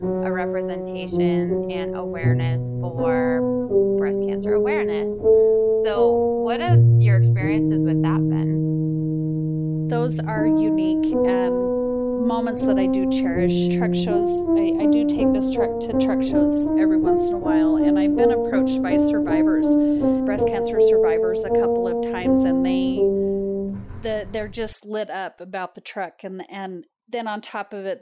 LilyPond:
\new Staff \with { instrumentName = "tuba" } { \time 4/4 \tempo 4 = 81 fis4. f8 fis4 b,4 | b4 g4 gis4 a4 | ais4 ais,4 dis2~ | dis2 dis'4 b4~ |
b4 c'4 f4 f'8 e'8 | d'8 c'8 ais8 c'8 d'8 dis'8 f'8 dis'8 | d'8 ais8 c'8 d'8 dis'8 d'8 c'8 ais8 | a4 ais4 c'4 g4 | }